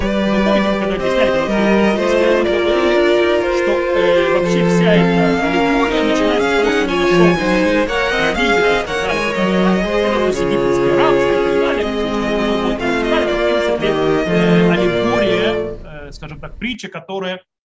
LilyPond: <<
  \new Staff \with { instrumentName = "violin" } { \time 4/4 \tempo 4 = 122 d''2 dis''2~ | dis''4 d''2 c''4~ | c''2 f''2 | dis''4 f''8 fis''8 gis''2 |
fis''4 f''4 fis''8 gis''8 dis''4~ | dis''4 cis''2. | dis''2 f''8 dis''8 d''4 | dis''2 d''2 | }
  \new Staff \with { instrumentName = "violin" } { \time 4/4 b'2 c''4 ais'4 | c''4 ais'2. | a'8 g'8 a'2 ais'4~ | ais'8 gis'4. cis''4 c''4 |
cis''8 dis''8 f''8 dis''8 cis''2 | c''4 gis'2.~ | gis'2 f'2 | g'4 f'2. | }
  \new Staff \with { instrumentName = "viola" } { \time 4/4 g'1 | f'1~ | f'2 c'4 cis'4 | dis'4 cis'8 dis'8 f'4 dis'4 |
ais'4 gis'4 ais'2 | gis'8 fis'8 f'2. | c'2. ais4~ | ais4 a4 ais4 a4 | }
  \new Staff \with { instrumentName = "cello" } { \time 4/4 g2 c'4 g4 | a4 ais8 c'8 d'8 dis'8 f'4~ | f'4 f2 ais4 | c'4 cis'4. f8 fis8 gis8 |
ais8 c'8 cis'8 c'8 ais8 gis8 fis4 | gis4 cis2 cis'4 | gis2 a4 ais4 | dis4 f4 ais,2 | }
>>